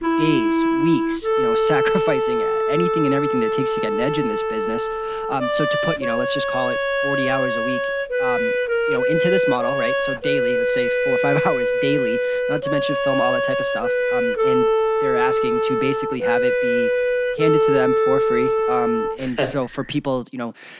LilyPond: \new Staff \with { instrumentName = "clarinet" } { \time 4/4 \tempo 4 = 100 e'2 a'2~ | a'1~ | a'4 d''4 cis''2~ | cis''4. b'4 ais'8 b'4 |
cis''4 b'2.~ | b'4 cis''2 b'4 | a'2. b'4~ | b'4 a'2. | }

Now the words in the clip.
days, weeks, you know, sacrificing anything and everything that it takes to get an edge in this business. Um, so to put, you know, let's just call it 40 hours a week, um, you know, into this model, right? So daily, let's say four or five hours daily, not to mention film, all that type of stuff. Um, and they're asking to basically have it be handed to them for free. Um, and so for people, you know,